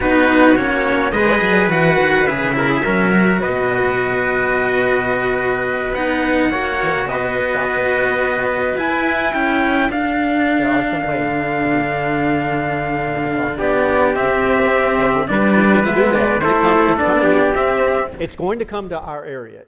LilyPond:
<<
  \new Staff \with { instrumentName = "trumpet" } { \time 4/4 \tempo 4 = 106 b'4 cis''4 dis''4 fis''4 | e''2 dis''2~ | dis''2~ dis''8 fis''4.~ | fis''8 dis''2. gis''8~ |
gis''8 g''4 f''2~ f''8~ | f''1 | d''4 e''2 d''4 | e''8 d''8 c''4 d''4 e''4 | }
  \new Staff \with { instrumentName = "trumpet" } { \time 4/4 fis'2 b'2~ | b'8 ais'16 gis'16 ais'4 b'2~ | b'2.~ b'8 cis''8~ | cis''8 b'2.~ b'8~ |
b'8 a'2.~ a'8~ | a'1 | g'2. b'4~ | b'4 a'4. g'4. | }
  \new Staff \with { instrumentName = "cello" } { \time 4/4 dis'4 cis'4 gis'4 fis'4 | gis'8 e'8 cis'8 fis'2~ fis'8~ | fis'2~ fis'8 dis'4 fis'8~ | fis'2.~ fis'8 e'8~ |
e'4. d'2~ d'8~ | d'1~ | d'4 c'2 d'4 | b4 e'4 d'4 c'4 | }
  \new Staff \with { instrumentName = "cello" } { \time 4/4 b4 ais4 gis8 fis8 e8 dis8 | cis4 fis4 b,2~ | b,2~ b,8 b4 ais8~ | ais8 b2. e'8~ |
e'8 cis'4 d'2 d8~ | d1 | b4 c'2 g4 | gis4 a4 b4 c'4 | }
>>